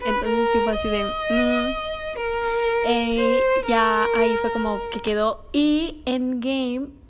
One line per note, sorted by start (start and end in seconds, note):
0.00 0.24 B4
0.24 0.72 A#4
0.72 2.15 D#5
2.15 3.12 A#4
3.16 3.62 C5
3.62 5.08 A#4